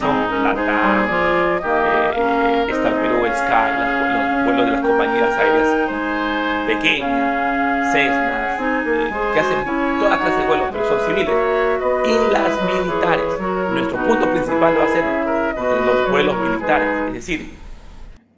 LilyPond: <<
  \new Staff \with { instrumentName = "flute" } { \time 4/4 \tempo 4 = 112 gis'8 ais'8 c''4 d''4 dis''4 | f''4 dis''4 f''2~ | f''4 g''2 gis''4~ | gis''4 f''2~ f''8 fis''8 |
gis''2. fis''4 | e''2 dis''4 e''8 dis''8 | cis''2 b'2 | e''4 dis''4 cis''4 b'4 | }
  \new Staff \with { instrumentName = "oboe" } { \time 4/4 dis'4 gis'2 g'4 | ais'4. gis'2~ gis'8~ | gis'4 ais'2 c''4~ | c''4 gis'2.~ |
gis'4 c''4 cis''2 | b'4 cis''4 b'2~ | b'4 ais'4 fis'4 gis'4~ | gis'8 ais'8 b'4. ais'8 gis'4 | }
  \new Staff \with { instrumentName = "clarinet" } { \time 4/4 c'8 cis'8 dis'4 f'4 ais4 | cis'4 dis'4 cis'2~ | cis'2 dis'2~ | dis'4 cis'2. |
dis'4 gis'8 fis'8 e'4 fis'4 | gis'4 fis'2 e'8 fis'8 | gis'4 fis'8 e'8 dis'4 e'4~ | e'4 fis'4. e'8 dis'4 | }
  \new Staff \with { instrumentName = "bassoon" } { \time 4/4 gis,4 gis8 g8 f4 dis4 | ais4 c'4 cis'4 cis4 | cis'4 ais4 dis4 gis4~ | gis4 cis2 cis'4 |
c'8 ais8 gis4 cis'4 dis'4 | gis4 ais4 b8 ais8 gis8 fis8 | e4 fis4 b,4 e8 dis8 | cis4 b,4 fis4 gis4 | }
>>